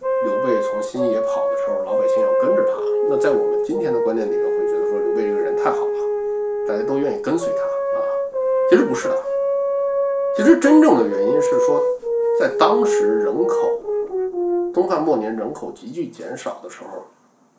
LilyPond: \new Staff \with { instrumentName = "horn" } { \time 4/4 \tempo 4 = 130 c''2 cis''2 | c''2 gis'2 | ais'4 gis'2.~ | gis'1 |
cis''2 c''4 ais'8 c''8 | cis''2. b'8 ais'8 | b'2 ais'4 gis'4~ | gis'4 ais'4 gis'8 fis'8 f'4 | }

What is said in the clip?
刘备从新野跑的时候，老百姓要跟着他。那在我们今天的观念里面，会觉得说刘备这个人太好了，大家都愿意跟随他啊。其实不是的，其实真正的原因是说。在当时人口，东汉末年人口急剧减少的时候，